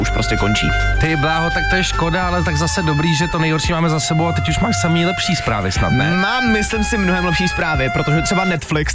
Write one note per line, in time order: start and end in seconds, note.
0.00 0.95 F5
0.96 1.91 G5
1.91 3.81 A5
3.84 5.74 F5
5.74 6.68 G5
6.68 7.63 G#5
7.63 8.58 F5